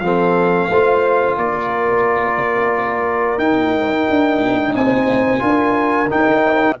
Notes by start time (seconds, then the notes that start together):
0.00 F3 C4 A4 F5
0.69 A3 F4 C5
1.36 A#3 A#4 D5
3.37 D#4 G5
4.09 D4
4.75 C4 C5 G#5
5.39 D4 F4 A#4
6.10 D#4 G5